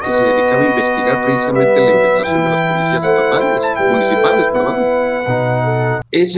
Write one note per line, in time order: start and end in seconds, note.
0.00 1.51 B3
0.00 1.53 F#4
0.00 3.02 B4
0.00 1.50 D#5
1.51 1.88 G3
1.51 2.23 B3
1.51 2.23 E5
1.90 2.27 F#3
2.23 3.02 E3
2.23 5.23 E4
2.23 2.98 G5
3.02 3.77 A3
3.02 3.77 C5
3.02 3.40 F#5
3.40 3.59 G5
3.62 3.75 A5
3.75 4.14 G3
3.75 5.64 B4
3.75 4.50 G5
4.14 4.51 A3
4.53 5.26 B3
4.53 6.02 F#5
5.26 6.01 B2
5.26 6.02 D#4
5.64 6.01 A4